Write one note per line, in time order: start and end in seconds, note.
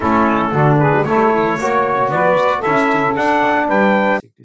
0.00 0.51 A3
0.00 0.54 C#4
0.00 0.51 E4
0.00 0.77 A4
0.51 1.04 D3
0.51 1.07 D4
0.51 0.78 F#4
0.79 1.06 G#4
0.79 1.04 B4
1.04 1.58 A3
1.04 1.60 E4
1.04 1.59 A4
1.04 2.09 C#5
1.58 2.08 A#3
1.58 2.64 F#4
1.58 2.12 C#5
2.08 2.61 B3
2.08 2.58 B4
2.08 2.61 D5
2.58 3.16 E4
2.58 3.63 A4
2.58 3.14 E5
2.65 3.16 C#4
3.15 3.68 D4
3.15 4.20 D4
3.15 3.68 F#5
3.67 4.20 G3
3.67 4.20 B4
3.67 4.20 G5